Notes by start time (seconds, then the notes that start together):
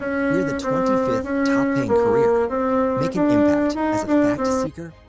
0.00 C#4
0.62 C4
1.23 C#4
1.88 A#3
2.48 C4
3.15 D4
3.74 D#4
4.06 D4
4.37 C4